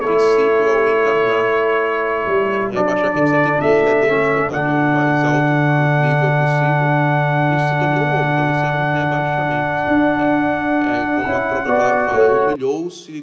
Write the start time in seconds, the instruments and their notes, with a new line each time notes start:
0.00 tuba A3, trombone E4, horn A4, trumpet C#5
2.26 tuba G3
2.71 tuba F#3, trombone D4, trumpet D5
3.13 tuba D3
3.60 tuba A3, trumpet E5
4.07 trombone C#4
4.48 tuba D3, trombone D4, trumpet F#5
9.87 tuba D4
11.24 tuba C#4, trombone E4
11.65 tuba B3, trombone F#4, horn D5
12.12 tuba A3, horn C#5